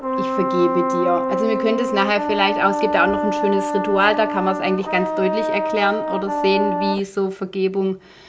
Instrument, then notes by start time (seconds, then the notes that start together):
trombone
0.00 C4
2.14 D4
4.85 D#4
6.26 D4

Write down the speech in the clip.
ich vergebe dir. Also wir können das nachher vielleicht auch, es gibt ja auch noch ein schönes Ritual, da kann man es eigentlich ganz deutlich erklären oder sehen, wie so Vergebung